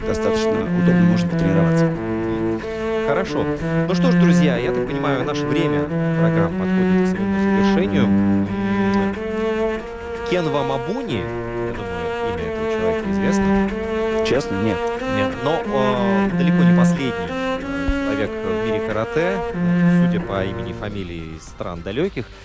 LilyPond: \new Staff \with { instrumentName = "cello" } { \time 4/4 \tempo 4 = 92 a4 f4 e4 a,4 | a4 d8 e8 f4 b,8 cis8 | d4 e4 fis4 g4 | g,4 g4 a4 ais4~ |
ais4 ais,4 ais4 a4 | g4 a4 ais4 c'8 ais8 | gis8 g8 f4 ais8 c'8 cis'4 | a4 ais4 f4 ais,4 | }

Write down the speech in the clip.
достаточно удобно можно потренироваться. Хорошо. Ну что ж, друзья, я так понимаю, наше время программ подходит к своему завершению. М, Кенва Мабуни, я думаю, имя этого человека известно, Честно, нет. Нет. но э, далеко не последний э, человек в мире карате, ну, судя по имени и фамилии из стран далеких,